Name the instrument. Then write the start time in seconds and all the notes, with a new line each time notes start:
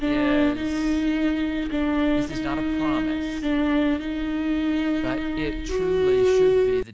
viola
0.00 D4
0.56 D#4
1.71 D4
2.29 D#4
3.42 D4
3.99 D#4
5.69 F#4